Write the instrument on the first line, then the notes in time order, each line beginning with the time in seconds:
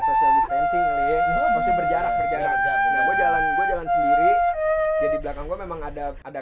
flute
0.00 A5
0.48 F5
2.39 G5
3.85 F5
4.53 D#5